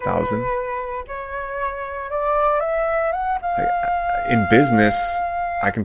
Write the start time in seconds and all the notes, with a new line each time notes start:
0.00 B4
1.07 C#5
2.10 D5
2.60 E5
3.12 F#5
3.41 F5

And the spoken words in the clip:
thousand. in business, I can